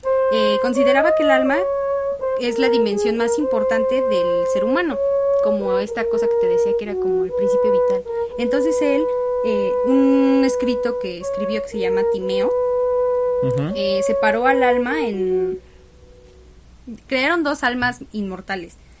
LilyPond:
\new Staff \with { instrumentName = "horn" } { \time 4/4 \tempo 4 = 123 c''4. cis''8 dis''4 cis''4~ | cis''8 c''8 ais'4 gis'8 ais'8 c''4~ | c''2 cis''4. b'8 | ais'2 fis'4 b'4~ |
b'8 ais'8 b'2.~ | b'2. cis''4 | ais'4 b'2. | cis''4. b'4 ais'8 fis'4 | }